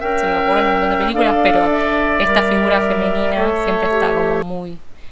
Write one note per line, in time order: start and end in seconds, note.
0.00 1.12 C#4
0.00 1.11 A#4
0.00 1.11 E5
0.00 1.12 G5
1.12 2.24 D4
1.12 2.23 A4
1.12 3.34 D5
1.12 1.68 F5
1.69 4.42 E5
2.25 3.35 G3
2.25 3.36 A#4
3.34 4.42 A3
3.34 3.91 A4
3.34 4.42 C#5
3.91 4.42 G4